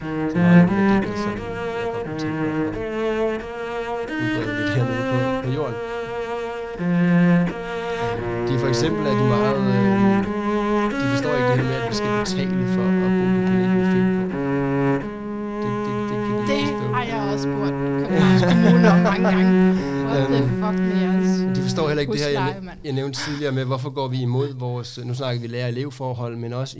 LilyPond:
\new Staff \with { instrumentName = "cello" } { \time 4/4 \tempo 4 = 88 dis8 f8 g8 gis8 ais4 dis4 | a4 ais4 dis'8 d'8 c'4 | ais2 f4 ais4 | ais,4 gis4 g4 gis4 |
cis'8 b8 ais8 gis8 fis2~ | fis4 cis4 gis2~ | gis4 cis4. fis8 f4 | fis4 cis4 fis2 | }